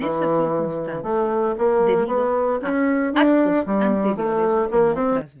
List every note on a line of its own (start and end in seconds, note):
0.00 1.02 E3
1.02 1.55 A3
1.58 2.07 A#3
2.07 2.59 B3
2.61 3.13 C#4
3.13 3.65 D4
3.66 4.16 G3
4.16 4.68 A3
4.71 4.94 A#3
4.94 5.21 C4